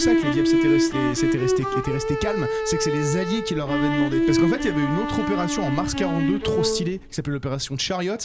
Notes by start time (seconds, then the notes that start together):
0.00 E4
0.22 D4
0.33 E4
0.92 D4
1.16 E4
1.37 F#4
1.62 G4
1.83 A4
3.67 D4
4.11 E4
4.57 D4
5.92 C#4
6.41 A3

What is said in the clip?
ça que les Dieppe s'étaient restés s'étaient restés étaient restés calmes, c'est que c'est les alliés qui leur avaient demandé. Parce qu'en fait, il y avait une autre opération en mars 42 trop stylée qui s'appelait l'opération Chariot.